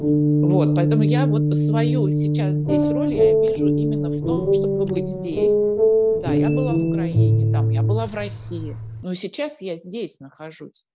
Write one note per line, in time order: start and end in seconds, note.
0.00 2.67 D3
2.68 3.12 D4
3.16 3.56 A3
3.56 4.22 D3
4.24 4.35 E3
4.35 4.45 F#3
4.45 4.87 G3
4.87 5.32 F#3
5.35 5.77 G#3
5.77 6.21 A3
6.26 6.68 D3
6.68 7.12 E3
7.13 8.02 A2